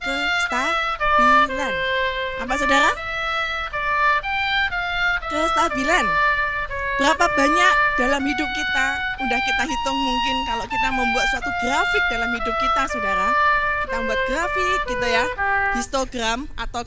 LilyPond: \new Staff \with { instrumentName = "oboe" } { \time 4/4 \tempo 4 = 121 f''4 e''4 d''4 c''4~ | c''4 d''4 e''4. d''8~ | d''8 g''4 f''4 e''4 d''8~ | d''4. cis''4 d''4.~ |
d''8 fis''2 g''4 ais''8~ | ais''4. a''8 g''4 f''4~ | f''4 e''4 d''2 | c''4 d''4 b'4 g'4 | }